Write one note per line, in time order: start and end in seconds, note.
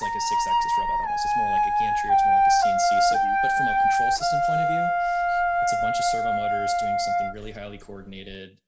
0.00 1.05 A#5
1.05 2.09 G#5
2.09 2.62 G5
2.62 3.13 F5
3.13 4.18 G5
4.19 7.35 F5